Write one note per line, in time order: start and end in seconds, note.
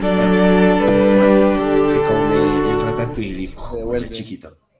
0.00 0.78 F#3
0.00 3.12 D4
0.00 1.17 A4
0.00 0.79 D5
0.78 1.56 G3
0.78 1.57 B4
1.18 2.33 G4
1.57 3.14 D3
1.57 3.13 A4
2.33 3.11 F#4